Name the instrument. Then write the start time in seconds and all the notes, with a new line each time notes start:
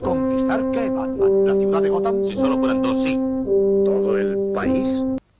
tuba
0.02 C4
1.17 G3
2.35 C4
3.45 G3
4.64 C4